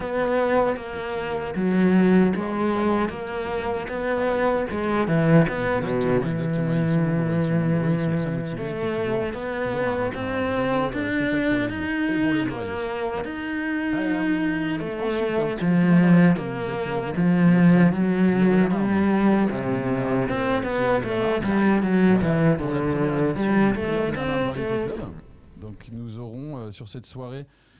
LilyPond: \new Staff \with { instrumentName = "cello" } { \time 4/4 \tempo 4 = 77 b4 ais4 fis4 gis4 | ais4 b4 gis8 e8 b8 b,8 | e2. a4 | b4 c'4 d'4 dis'4 |
ais4 dis'2 a4 | f4 ais4 f4 fis4 | g4 c4 c'8 b8 a8 g8 | fis8 e8 d4 g8 a8 c'8 a8 | }